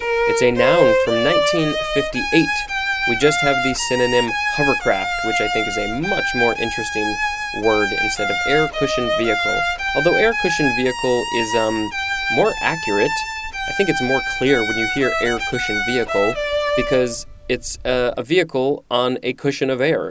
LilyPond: \new Staff \with { instrumentName = "violin" } { \time 4/4 \tempo 4 = 112 ais'4 c''4 d''4 dis''4 | gis''4 g''4 f''4 ais''4 | gis''4 f''2~ f''16 g''8.~ | g''16 gis''2 g''4 f''8.~ |
f''16 dis''4 f''4 g''4 gis''8.~ | gis''16 ais''2 g''4 a''8.~ | a''4~ a''16 g''4.~ g''16 fis''4 | e''8 fis''16 g''16 fis''4 e''8 d''4. | }